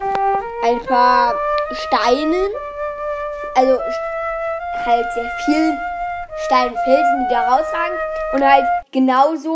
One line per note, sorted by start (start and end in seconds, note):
0.00 0.40 G4
0.40 0.82 A#4
0.86 1.26 C5
1.26 1.65 D5
1.65 2.49 D#5
2.52 3.78 D5
3.78 4.59 E5
4.59 6.27 F5
6.28 6.70 D#5
6.74 7.15 F5
7.15 7.55 F#5
7.55 8.39 D#5
8.39 8.81 F5